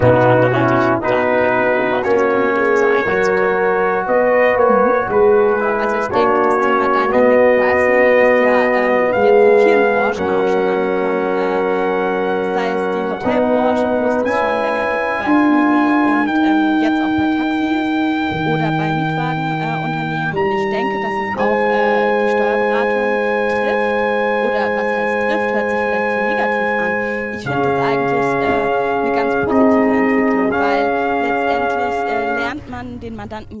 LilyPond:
<<
  \new Staff \with { instrumentName = "trumpet" } { \time 4/4 \tempo 4 = 59 fis'4 b'4 cis''2 | dis''8 cis''8 b'4 cis''4 dis''4~ | dis''4 f''4 fis''2~ | fis''2 gis''2 |
g''1 | ais''4 gis''2.~ | gis''2. f''4~ | f''4 dis''4 f''2 | }
  \new Staff \with { instrumentName = "horn" } { \time 4/4 dis'8 e'8 fis'4. gis'8 ais'4 | b'4 gis'4 fis'2~ | fis'4 gis'4 ais'2~ | ais'4 b'2 ais'4~ |
ais'1~ | ais'4 c''2.~ | c''2. gis'4~ | gis'1 | }
  \new Staff \with { instrumentName = "trombone" } { \time 4/4 b8 cis'8 dis'4 cis'4 fis'4~ | fis'4. e'8 d'8 cis'8 b4~ | b2 cis'2~ | cis'4 dis'4 e'4 f'4 |
dis'1~ | dis'1~ | dis'2. cis'4~ | cis'4 dis'4 cis'2 | }
  \new Staff \with { instrumentName = "tuba" } { \time 4/4 b,4 b4 ais4 fis4 | b8 ais8 gis4 ais4 b4~ | b4 gis4 fis2~ | fis4 b4 cis'4 d'4 |
dis'2 dis2 | g4 gis2.~ | gis2. cis4 | cis'4 c'4 cis'2 | }
>>